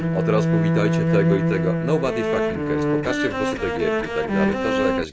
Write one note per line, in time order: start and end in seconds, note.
0.00 2.05 E3
2.05 2.54 A3
2.54 3.04 D3
3.06 3.31 D4
3.31 3.56 C4
3.56 3.80 A#3
3.80 4.04 A3
4.04 4.28 A#3
4.28 4.52 G3
4.52 5.02 C4